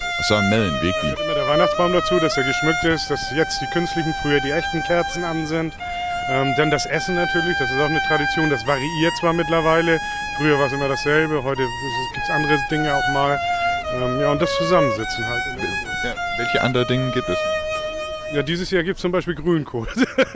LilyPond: \new Staff \with { instrumentName = "violin" } { \time 4/4 \tempo 4 = 104 f''4 dis''4 d''4 dis''4 | f''4 g''2.~ | g''2 f''2 | g''2. ais''4 |
gis''1 | ais''4 gis''4 fis''4 f''4 | dis''4 cis''4 fis''4 gis''8 fis''8 | f''4 dis''2. | }